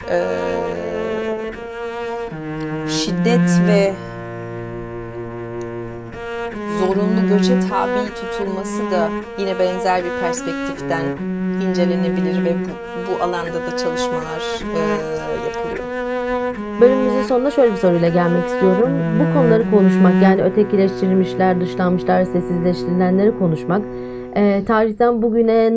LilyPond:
\new Staff \with { instrumentName = "cello" } { \time 4/4 \tempo 4 = 78 ais4 a4 ais4 dis4 | f4 ais,2. | ais8 gis8 fis4 b8 ais8 gis4 | ais4 b8 cis'8 cis8 fis4.~ |
fis8 ais4 b4 ais8 gis8 ais8~ | ais8 b4 gis4 ais4 b8~ | b8 e4 fis4 b,4.~ | b,1 | }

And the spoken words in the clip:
e, şiddet ve zorunlu göçe tabi tutulması da yine benzer bir perspektiften incelenebilir ve bu, bu alanda da çalışmalar e, yapılıyor. Bölümümüzün sonunda şöyle bir soruyla gelmek istiyorum. Bu konuları konuşmak yani ötekileştirilmişler, dışlanmışlar, sessizleştirilenleri konuşmak e, tarihten bugüne